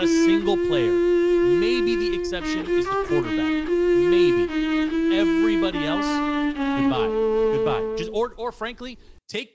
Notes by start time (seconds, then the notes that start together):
0.00 E4
0.41 F4
2.40 D#4
2.67 F4
2.85 G4
3.09 F4
3.24 D#4
3.67 F4
4.48 D#4
4.90 E4
5.73 D4
6.55 C#4
6.93 A3